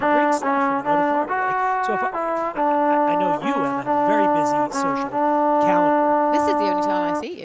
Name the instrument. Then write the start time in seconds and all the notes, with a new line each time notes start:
trombone
0.00 D4
0.42 C#4
0.84 D4
1.28 F#4
2.13 E4
2.55 D4
3.42 C#4
3.84 D4
4.72 C#4
5.11 D4